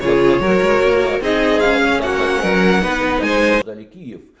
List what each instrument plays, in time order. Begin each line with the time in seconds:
0.00 cello C#3, viola F4, violin G#4 C#5
0.40 cello F#3, viola F#4, violin A#4
0.61 cello G#3
0.82 cello A#3
1.20 cello C4, viola D#4, violin G#4 D#5
1.59 viola C#4, cello C#4, violin F5
2.02 cello A#3, violin F#4 F#5
2.42 cello F#3, violin A#4
2.82 cello B3, viola D#4, violin B4
3.21 cello G#3, violin C5 G#5